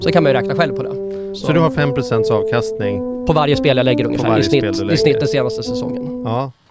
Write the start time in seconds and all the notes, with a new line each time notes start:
0.00 G3
1.43 C4
1.76 B3
2.10 A3
2.80 B3
3.52 C4
3.86 D4
4.22 E4
4.95 A3
5.65 B3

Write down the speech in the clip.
Så kan man ju räkna själv på det. Så, du har 5% avkastning? På varje spel jag lägger ungefär i snitt, i snitt den senaste säsongen. Ja,